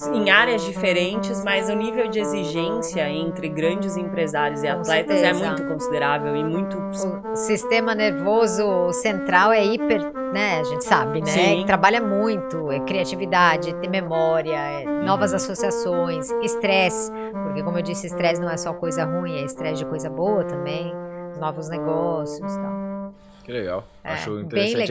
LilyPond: \new Staff \with { instrumentName = "bassoon" } { \time 4/4 \tempo 4 = 83 d8 e8 fis8 g8 a4 d8 e8 | fis4 g4 a4 d'8 cis'8 | b8 a8 g4 a8 b8 cis'8 a8 | b8 cis'8 a8 d'8 c'8 b8 a8 g8~ |
g8 c'4 c4 f4 f'8 | e'8 d'8 c'8 ais8 c'8 ais8 a4 | g4 f4 c'4 c4 | f2 d4 g4 | }